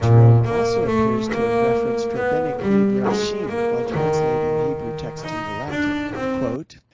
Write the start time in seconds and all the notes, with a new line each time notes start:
0.00 A#2
0.44 A#3
0.87 A3
1.33 A#3
2.16 B3
2.62 G3
3.09 G#3
3.49 A#3
3.94 D#3
5.24 D#4
5.70 D4
6.15 C4